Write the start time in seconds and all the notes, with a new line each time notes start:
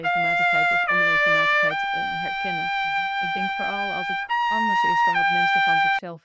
0.03 F5
0.87 D5
1.69 G5
4.28 A#5
5.14 G5